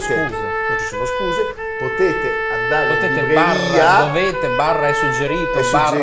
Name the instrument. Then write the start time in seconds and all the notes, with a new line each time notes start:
oboe
0.00 G#4
0.30 A4
0.92 B4
1.57 A4
4.05 C#5
4.32 B4
4.64 A4
5.26 B4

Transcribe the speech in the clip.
scuse. Non ci sono scuse. Potete andare Potete in libreria. barra, dovete, barra è suggerito, È suggerito,